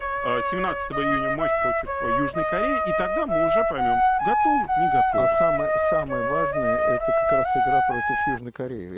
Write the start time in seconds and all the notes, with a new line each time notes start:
0.00 C#5
0.91 D#5
1.38 E5
1.86 C#5
2.33 D#5
3.27 E5
3.75 F#5
4.18 G#5
4.66 F#5
5.12 E5
5.57 D#5
6.08 C#5
6.52 D#5
6.99 E5
7.44 F#5
7.90 G#5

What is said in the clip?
17 июня матч против Южной Кореи, и тогда мы уже поймем, готовы, не готовы. А самое, самое важное, это как раз игра против Южной Кореи.